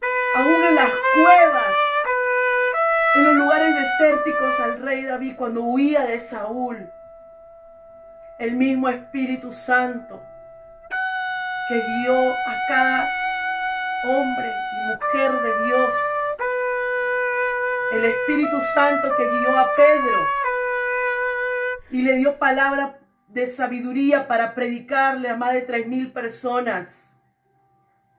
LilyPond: \new Staff \with { instrumentName = "trumpet" } { \time 4/4 \tempo 4 = 88 b'4. c''8 d''4 b'4 | e''4 fis''4 d''4 e''4~ | e''1~ | e''1 |
fis''1~ | fis''2 d''2 | b'2. e''4 | d''4 cis''4 b'2 | }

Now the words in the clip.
aún en las cuevas, en los lugares desérticos al rey David cuando huía de Saúl el mismo Espíritu Santo que guió a cada hombre y mujer de Dios. El Espíritu Santo que guió a Pedro y le dio palabra de sabiduría para predicarle a más de tres mil personas.